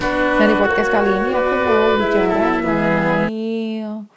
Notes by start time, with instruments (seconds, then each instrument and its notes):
0.00 tuba B3, cello D4, oboe F#4, flute B4
0.66 tuba A#3, cello F#4, flute C#5
1.31 tuba B3, oboe B4, flute D5
1.65 tuba A3
1.98 tuba G#3, cello E4, flute E5
2.28 tuba F#3, oboe A4
2.62 tuba E3, cello B3, oboe G#4